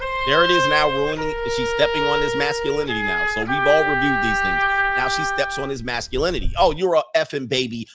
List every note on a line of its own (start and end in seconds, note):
0.00 1.15 C5
1.16 2.87 A#4
2.87 3.45 G#4
3.47 5.77 G4